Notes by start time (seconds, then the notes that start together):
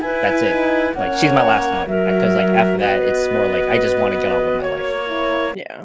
0.00 E4 B4 G#5
0.47 D#4
0.93 A#3 C#4 C#5 F#5
1.86 F#3 F#4 A#4 E5
2.79 B3 B4 D#5
4.61 A#3 C#5
5.06 E4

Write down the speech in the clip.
That's it. Like she's my last one. Because like after that, it's more like I just want to get on with my life. Yeah.